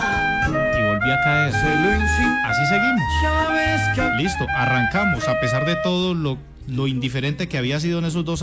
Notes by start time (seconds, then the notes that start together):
0.00 G5
0.51 D#5
1.00 F5
1.51 G5
1.98 G#5
2.47 F5
2.97 A#5
3.48 G5
3.98 F5
4.24 G5
4.34 G#5
4.47 G5
4.93 F5
5.20 D#5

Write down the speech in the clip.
Y volví a caer. Así seguimos. Listo, arrancamos, a pesar de todo lo, lo indiferente que había sido en esos dos